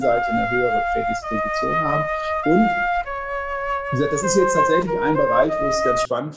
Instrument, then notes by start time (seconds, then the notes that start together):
flute
0.01 F5
1.22 D#5
2.42 F5
3.04 C#5
4.22 C5
4.86 A#4
5.14 C5
5.47 D#5